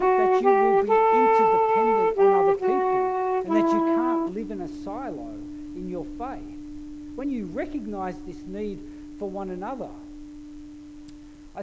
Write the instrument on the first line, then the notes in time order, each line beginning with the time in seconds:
saxophone
0.00 F#4
0.41 G4
0.86 A4
2.14 G4
2.57 F#4
3.44 E4
4.29 D4